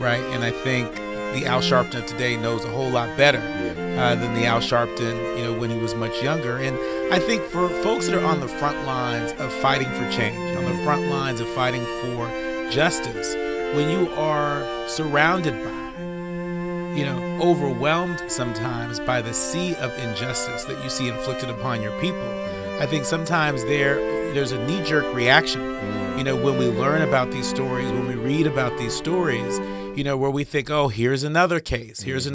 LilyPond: <<
  \new Staff \with { instrumentName = "violin" } { \time 4/4 \tempo 4 = 64 dis''4 f''2 g''4 | f''4 dis''4 d''4 c''4 | f''4 g''4 f''4 a''4 | ais''4 g''4 f''4 g''4~ |
g''4 a''2.~ | a''4 g''8 f''8 dis''4 d''4~ | d''4 c''4 d''4 e''4 | d''8 c''8 b'4 a'4 b'4 | }
  \new Staff \with { instrumentName = "violin" } { \time 4/4 g'4 c''8 gis'8 ais'2 | a'8 b'8 c''4 ais'4 g'4 | c''8 a'8 ais'4 c''8 ais'8 c''8 a'8 | d''4 c''8 ais'8 a'4 d''4 |
c''1 | d''2~ d''8 c''4. | b'4 a'4 g'2 | a'4 g'4. fis'8 g'4 | }
  \new Staff \with { instrumentName = "viola" } { \time 4/4 dis'2 d'4 dis'8 d'8 | c'4 f'2 e'4 | f'4 dis'8 d'8 c'4 f'4~ | f'4 e'4 f'2 |
e'4 f'2.~ | f'4 g'2.~ | g'4 e'4 d'4 c'8 b8 | a4 b8 c'8 d'2 | }
  \new Staff \with { instrumentName = "cello" } { \time 4/4 c'8 ais8 gis8 f8 ais4 dis4 | f8 g8 a4 ais4. c'16 ais16 | a8 f8 c'8 ais8 a8 g8 f4 | ais4 c'4 d'8 c'8 ais4 |
c'4 f2 f'8 e'8 | d'8 c'8 b4 c'4 g4~ | g4 a4 b4 c'4 | fis4 g4 d4 g4 | }
>>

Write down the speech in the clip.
Right, and I think the Al Sharpton of today knows a whole lot better yeah. uh, than the Al Sharpton, you know, when he was much younger. And I think for folks that are on the front lines of fighting for change, mm-hmm. on the mm-hmm. front lines of fighting for justice, when you are surrounded by you know, overwhelmed sometimes by the sea of injustice that you see inflicted upon your people. Mm-hmm. I think sometimes there there's a knee jerk reaction. Mm. You know, when we learn about these stories, when we read about these stories, you know, where we think, oh, here's another case, here's mm-hmm.